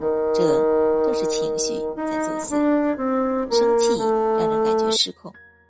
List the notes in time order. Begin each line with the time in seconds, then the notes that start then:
0.00 D#3
1.95 D#4
2.50 D4
2.96 C4
3.50 A#3
3.97 A3